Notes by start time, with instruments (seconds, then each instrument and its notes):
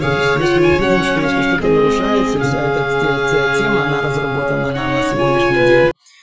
0.00 tuba C#3, viola G#4, violin C#5, oboe F5
0.39 viola F4, oboe F#5
0.62 oboe G#5
0.80 tuba F#3, viola C#4, oboe F#5
1.22 oboe F5
1.59 tuba G#3, viola C4, violin G#4, oboe D#5
2.37 tuba C#3, viola C#4, oboe F5
4.34 tuba C#4
4.73 viola D#4, violin C#5, oboe F#5
5.13 tuba C#3, viola F4, oboe G#5
5.55 violin B4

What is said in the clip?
То есть, если мы видим, что если что-то нарушается, и вся эта, эта тема, она разработана на, на сегодняшний день,